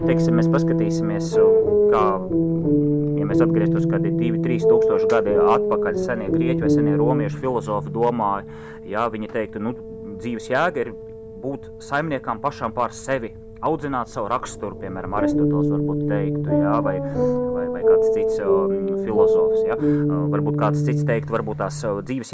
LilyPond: \new Staff \with { instrumentName = "tuba" } { \time 4/4 \tempo 4 = 91 e2 a8 gis8 fis8 e8 | d4 e2 a4 | gis4 fis8 e8 d4 a4~ | a1~ |
a1~ | a2. d'16 d8.~ | d4 d'8 cis'8 b4 a4 | g4 a4 d2 | }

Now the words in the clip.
teiksim, mēs paskatīsimies, kā, ja mēs atgrieztos kādi 2-3 tūkstoši gadi atpakaļ, senie grieķi vai senie romiešu filozofi domāja, ja viņi teiktu, nu, dzīves jēga ir būt saimniekām pašām pār sevi, audzināt savu raksturu, piemēram, Aristoteles varbūt teiktu, jā, vai, vai, vai kāds cits filozofs. Jā. Varbūt kāds cits teiktu, varbūt tās dzīves